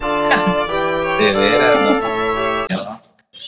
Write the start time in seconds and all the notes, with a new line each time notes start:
0.00 D3 F4 D5 A5
0.66 E3 G4 G5
1.02 C#5
1.31 D3 A4 D5 F5
1.99 A2 C#5 E5
2.35 G4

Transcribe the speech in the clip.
De veras, ¿no? No.